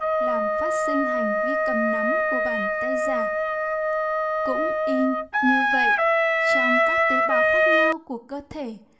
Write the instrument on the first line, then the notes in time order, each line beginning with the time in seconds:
trumpet
0.00 D#5
5.32 G#5
5.97 E5
7.29 D#5